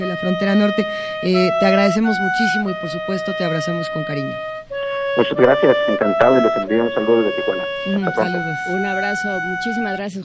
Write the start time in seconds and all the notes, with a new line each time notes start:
0.00 D#5
1.32 E5
2.03 F#5
2.64 D#5
4.70 C#5
5.34 D5
5.99 E5
6.66 C#5
8.00 F#5